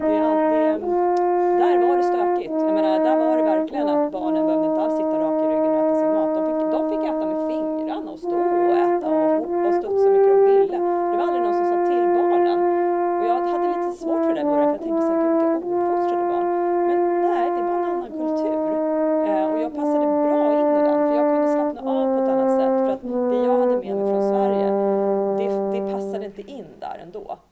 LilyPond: \new Staff \with { instrumentName = "horn" } { \time 4/4 \tempo 4 = 73 dis'4 f'2 dis'4~ | dis'8 d'8 dis'2.~ | dis'2 f'4 dis'8 f'8 | g'4 f'2.~ |
f'4 e'8 d'8 e'4 f'4~ | f'2 dis'2 | d'2~ d'8 c'4. | b4 g2. | }